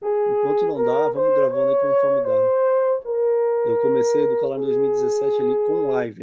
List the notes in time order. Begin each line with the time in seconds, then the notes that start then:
0.01 G#4
0.76 A#4
1.15 C5
1.50 C#5
2.24 C5
3.04 A#4
4.53 G#4